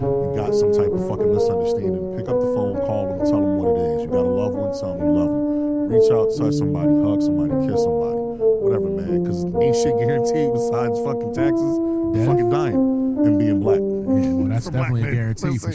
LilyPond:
\new Staff \with { instrumentName = "tuba" } { \time 4/4 \tempo 4 = 132 cis4 gis4 fis8 gis8 ais4 | fis4 b4 cis'4 d'4 | ais4 b4 cis'4 d'4~ | d'4 a4 d4 d'4~ |
d'8 c'8 ais4. a8 g4 | f4 ais2.~ | ais4 e'2 f'4 | c'4 d'4 g4 c'4 | }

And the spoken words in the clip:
you got some type of fucking misunderstanding. Pick up the phone, call them, tell them what it is. You got a loved one, tell them you love them. Reach out, touch somebody, hug somebody, kiss somebody, whatever, man. Because ain't shit guaranteed besides fucking taxes, Death. fucking dying, and being black. yeah. Well, that's definitely a guarantee for it.